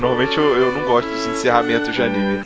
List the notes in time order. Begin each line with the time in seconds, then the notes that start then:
0.00 D4 F#4 A4 D5
0.24 C#4
0.48 B3 B4
0.96 C#4 E4 A4 E5
1.47 D4 F#5
1.93 G3 B4 G5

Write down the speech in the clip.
Normalmente eu, eu não gosto dos encerramentos de anime.